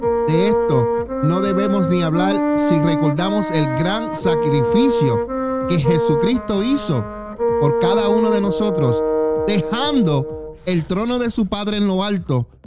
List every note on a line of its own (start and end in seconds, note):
0.00 1.05 A#3
1.07 2.11 C4
2.11 3.16 D4
3.16 4.21 D#4
4.22 5.26 A#3
5.26 5.79 C4
5.82 6.32 A#3
6.32 7.37 G#3
7.37 8.42 A#3
8.42 10.53 D#3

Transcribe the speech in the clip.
De esto no debemos ni hablar si recordamos el gran sacrificio que Jesucristo hizo por cada uno de nosotros, dejando el trono de su Padre en lo alto